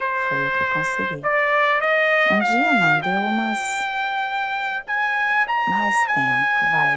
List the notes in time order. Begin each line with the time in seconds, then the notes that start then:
0.00 C5
1.23 D5
1.80 D#5
2.40 F5
3.02 G5
4.87 G#5
5.47 A#5
6.07 G#5